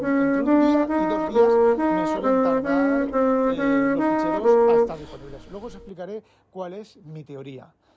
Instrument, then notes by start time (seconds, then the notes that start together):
bassoon
0.00 C#4
0.44 D4
0.87 D#4
1.33 A#3
1.76 D#4
2.22 C4
2.62 C#4
3.11 C4
3.56 C#4
3.97 D#4
4.42 A#3